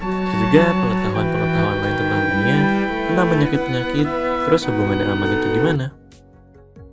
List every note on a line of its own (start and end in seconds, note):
0.00 1.13 F#3
0.00 2.30 F#4
0.00 1.15 C#5
0.00 1.14 A5
1.13 1.71 E3
1.13 5.18 B4
1.13 3.44 G5
1.71 2.28 D#3
2.30 2.88 G3
2.30 4.61 E4
2.88 3.46 A3
3.44 4.61 B3
3.44 4.02 F#5
4.03 4.60 E5
4.61 5.76 B2
4.61 5.76 D#4
4.61 5.76 F#5
5.18 5.75 A4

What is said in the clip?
Terus juga pengetahuan-pengetahuan lain tentang dunia, tentang penyakit-penyakit, terus hubungan yang aman itu gimana?